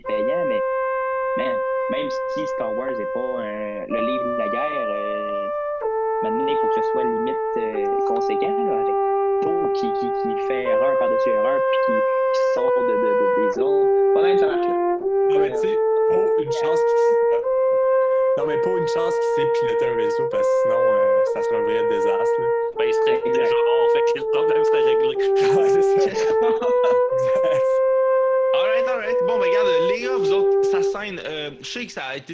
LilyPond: \new Staff \with { instrumentName = "horn" } { \time 4/4 \tempo 4 = 62 c''1 | d''2 a'2 | g'2. c''4~ | c''4 b'4 g'4 f'8 g'8 |
a'4 ais'4 c''4 ais'4~ | ais'4 c''4 ais'4. a'8 | ais'4 a'4 g'4 a'8 b'8 | c''2 b'4 g'4 | }